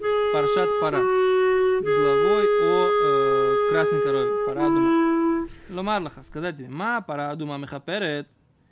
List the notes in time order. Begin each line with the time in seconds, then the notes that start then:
0.00 G#4
0.91 F#4
1.82 G#4
4.55 E4